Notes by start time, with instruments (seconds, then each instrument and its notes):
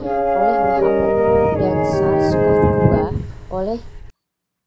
0.00 tuba C#4, horn C#4, flute G#4 F5
0.75 tuba G3, flute A#4 D#5
1.14 horn A#3
1.53 tuba D#3, horn D#4, flute G#4 C#5
1.94 flute G4
2.29 tuba G#3, flute G#4 C5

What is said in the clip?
oleh WHO dan SARS-CoV-2 oleh